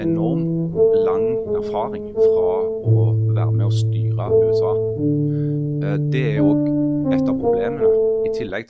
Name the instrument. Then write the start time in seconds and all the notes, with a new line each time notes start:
tuba
0.00 E3
0.75 A3
1.45 G#3
2.15 A3
2.85 A2
4.27 A3
4.96 D3
6.36 D4
7.04 C4
7.42 A#3
7.77 A3